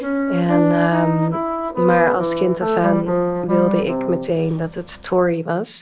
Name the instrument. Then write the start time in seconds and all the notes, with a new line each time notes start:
bassoon
0.00 C#4
0.47 D4
0.90 D#4
1.31 E4
1.73 B3
2.16 E3
2.59 A3
2.81 G3
3.05 F3
3.47 G3
3.86 C3